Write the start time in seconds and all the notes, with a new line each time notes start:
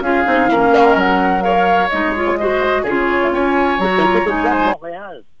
0.00 C#4 F4 G#4 F5
0.24 C4 D#4
0.50 A#3 C#4 A#4
0.95 F#3 F#5
1.40 A#4 C#5 F5
1.89 G#3 D#4 D#5
2.16 F4 C#5
2.37 F#4 C5 D#5
2.82 C#3 F4 G#4 C#5
3.30 C#4 C#5 G#5
3.78 F#3 F#4 A#5
4.02 F4
4.26 G#3 D#4 G#5
4.50 C5